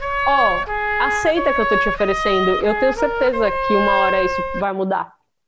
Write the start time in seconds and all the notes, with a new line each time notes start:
0.00 C#5
0.67 G#4
1.35 C#5
1.98 D#5
2.63 G#4
2.96 A#4
3.32 C5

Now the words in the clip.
ó, oh, aceita que eu tô te oferecendo, eu tenho certeza que uma hora isso vai mudar,